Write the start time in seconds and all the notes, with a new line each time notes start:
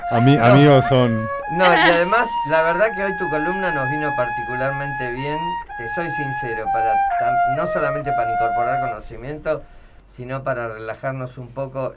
0.00 F5
0.95 C#5
1.42 G#5
1.91 A#5
2.83 G#5
5.16 A#5
5.68 G#5
6.64 G5
7.09 F5
7.55 D#5
8.03 F5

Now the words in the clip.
Ami- No. Amigos son. No, y además, la verdad que hoy tu columna nos vino particularmente bien, te soy sincero, para tam- no solamente para incorporar conocimiento, sino para relajarnos un poco.